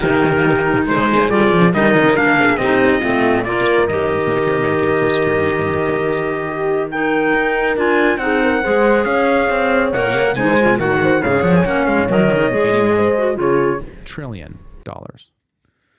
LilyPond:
<<
  \new Staff \with { instrumentName = "trumpet" } { \time 4/4 \tempo 4 = 139 ais'2 c''4 d''4 | dis''4 f''4 dis''2 | d''4 dis''2.~ | dis''1 |
g''2 gis''4 fis''4~ | fis''4 f''2 fis''4 | gis''4 fis''4 f''8 fis''16 gis''16 fis''8 f''8 | dis''2. cis''4 | }
  \new Staff \with { instrumentName = "horn" } { \time 4/4 g'2 gis'2 | ais'4. gis'8 g'4 f'4 | ais'1~ | ais'2. g'4 |
ais'2. gis'8 ais'8 | c''4 cis''2. | c''4 ais'8 c''8 cis''2~ | cis''2 c''4 gis'4 | }
  \new Staff \with { instrumentName = "clarinet" } { \time 4/4 dis'2. f'4 | dis'4 d'4 dis'4 c'4 | f'4 g'2.~ | g'1 |
dis'2 f'4 dis'4 | gis'2. ais'4 | dis'8 f'8 fis'4 gis'4 cis'4 | ais'4 gis'4. fis'8 f'4 | }
  \new Staff \with { instrumentName = "cello" } { \time 4/4 dis2 gis4 g8 f8 | g8 dis8 ais4 c'4 a4 | ais4 dis2.~ | dis1~ |
dis4 dis'4 d'4 c'4 | gis4 cis'4 c'4 ais4 | gis4 dis4 cis8 f8 ais8 gis8 | fis8 dis8 gis2 cis4 | }
>>